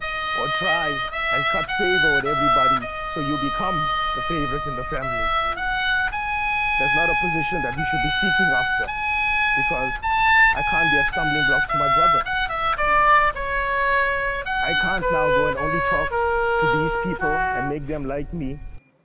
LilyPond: \new Staff \with { instrumentName = "oboe" } { \time 4/4 \tempo 4 = 108 dis''2 e''4 fis''4 | e''4 dis''2.~ | dis''4 e''4 fis''4 gis''4~ | gis''2 fis''2 |
gis''2 a''4 gis''4 | fis''4 e''4 fis''8 e''8 d''4 | cis''2 fis''4 b'4 | cis''4 ais'2 fis'4 | }